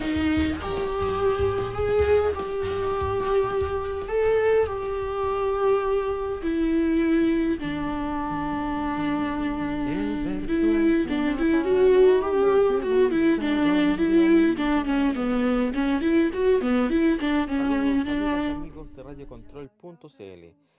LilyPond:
\new Staff \with { instrumentName = "viola" } { \time 4/4 \tempo 4 = 103 dis'4 g'2 gis'4 | g'2. a'4 | g'2. e'4~ | e'4 d'2.~ |
d'2 e'4 d'8 e'8 | fis'4 g'4 fis'8 e'8 d'4 | e'4 d'8 cis'8 b4 cis'8 e'8 | fis'8 b8 e'8 d'8 cis'4 d'4 | }